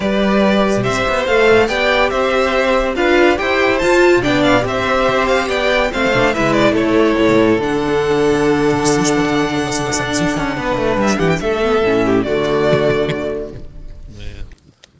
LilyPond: <<
  \new Staff \with { instrumentName = "violin" } { \time 4/4 \tempo 4 = 142 d''2 e''4 f''4 | g''4 e''2 f''4 | g''4 a''4 g''8 f''8 e''4~ | e''8 f''8 g''4 f''4 e''8 d''8 |
cis''2 fis''2~ | fis''1~ | fis''2 e''8 fis''16 g''16 e''4~ | e''4 d''2. | }
  \new Staff \with { instrumentName = "violin" } { \time 4/4 b'2 c''2 | d''4 c''2 b'4 | c''2 d''4 c''4~ | c''4 d''4 c''4 b'4 |
a'1~ | a'1~ | a'4 b'4. g'8 a'4~ | a'8 g'8 fis'2. | }
  \new Staff \with { instrumentName = "viola" } { \time 4/4 g'2. a'4 | g'2. f'4 | g'4 f'4 d'4 g'4~ | g'2 c'8 d'8 e'4~ |
e'2 d'2~ | d'1~ | d'2.~ d'8 b8 | cis'4 a2. | }
  \new Staff \with { instrumentName = "cello" } { \time 4/4 g2 c'8 b8 a4 | b4 c'2 d'4 | e'4 f'4 b4 c'4~ | c'4 b4 a4 gis4 |
a4 a,4 d2~ | d2.~ d8 d'8~ | d'8 cis'8 b8 a8 g8 e8 a4 | a,4 d2. | }
>>